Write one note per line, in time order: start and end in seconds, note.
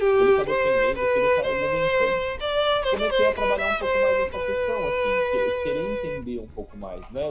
0.00 0.47 G4
0.47 0.94 C5
0.95 1.42 B4
1.42 2.38 C5
2.40 2.83 D5
2.83 2.95 C5
2.98 3.10 D5
3.10 3.34 C5
3.36 3.58 B4
3.58 3.81 E5
3.81 4.29 C5
4.32 6.22 B4